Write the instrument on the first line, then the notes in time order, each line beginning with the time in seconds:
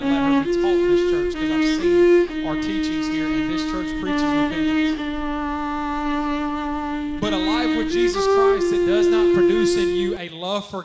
viola
0.00 C#4
0.44 F4
1.34 D#4
1.81 F4
2.29 D#4
4.06 D4
4.50 D#4
4.97 D4
7.22 D#4
7.90 F4
8.13 G4
8.57 F4